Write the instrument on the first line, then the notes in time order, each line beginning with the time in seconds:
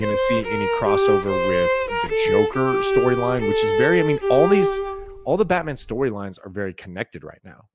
violin
0.00 C5
0.43 A#4
0.84 G4
1.27 C5
1.87 A#4
2.09 A4
2.53 G4
3.40 A4
4.20 G4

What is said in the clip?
going to see any crossover with the Joker storyline, which is very, I mean, all these, all the Batman storylines are very connected right now.